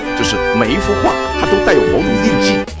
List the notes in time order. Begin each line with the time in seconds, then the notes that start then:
0.00 B3 D4 B4 G5
0.34 G4
0.65 C4 E5 A5
1.31 D4 F#4 D5
1.66 A4
1.97 G3 D4 B4 G5